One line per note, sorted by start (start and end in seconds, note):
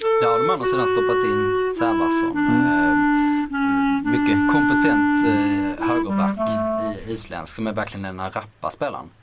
0.00 0.58 A4
0.60 1.75 F#4
1.75 2.32 E4
2.32 3.47 D4
3.49 4.02 C#4
4.02 5.75 D4
5.78 6.04 E4
6.04 6.33 G3
6.36 6.94 A3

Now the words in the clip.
Där har de andra sidan stoppat in Sävason. Mm. Eh, mycket kompetent eh, högerback mm. i isländsk som är verkligen den här rappa spelaren.